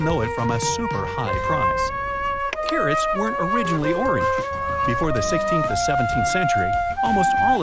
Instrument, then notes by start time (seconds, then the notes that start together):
flute
0.00 A#4
1.26 C5
1.88 C#5
2.53 D#5
3.15 C#5
3.82 C5
4.42 C#5
5.07 D#5
5.68 F5
6.96 G5